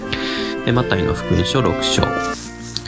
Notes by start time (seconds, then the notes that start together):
0.00 C4 E4 G4 C5
0.75 F3 F4 A4
1.17 B4 D5
1.55 C4 G4 C5 E5
1.95 A4 D5 F5